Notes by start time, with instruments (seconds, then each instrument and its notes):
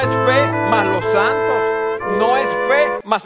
0.00 tuba A2, trombone C4, horn E4, trumpet A4
0.51 trombone D4, trumpet B4
0.98 tuba A3, trombone E4, horn A4, trumpet C5
1.99 tuba G#3, trombone F4, horn B4, trumpet D5